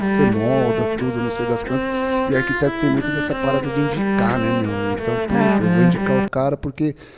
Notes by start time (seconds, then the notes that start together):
0.00 G3
0.32 A3
1.00 A#3
1.67 C4
2.32 F4
2.64 E4
3.00 D4
3.31 C4
3.64 A#3
3.96 G3
4.32 C4
4.65 A#3
4.98 A3
5.28 G3
5.61 F3
5.97 G3